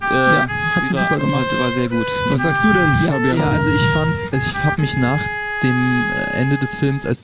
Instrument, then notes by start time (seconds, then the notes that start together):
oboe
0.01 G4
0.47 G#4
0.95 G4
1.17 C5
1.90 B4
2.37 G4
3.10 A4
3.35 A#4
4.31 G#4
4.53 G4
4.77 G#4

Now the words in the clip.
Äh, ja, hat sie war, super gemacht. War, war sehr gut. Was sagst du denn, Fabian? Ja, also ich fand, ich habe mich nach dem äh, Ende des Films, als